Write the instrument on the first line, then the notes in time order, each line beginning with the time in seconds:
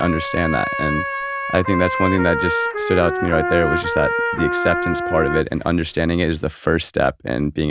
trumpet
0.00 C#5
1.65 C5
2.17 A#4
2.74 G#4
3.01 F#4
3.30 F4
3.83 A#4
4.37 F4